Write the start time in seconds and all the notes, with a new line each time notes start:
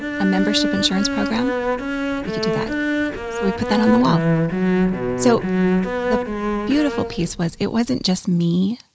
0.00 D4
0.89 C#4
1.34 B3
1.78 C#4
2.26 A3
2.67 D4
3.15 A#3
3.60 B3
4.04 E3
4.51 F#3
4.92 B2
5.42 F#3
5.83 B3
6.25 G#3
6.73 A#3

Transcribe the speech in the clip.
a membership insurance program. We could do that. So we put that on the wall. So the beautiful piece was it wasn't just me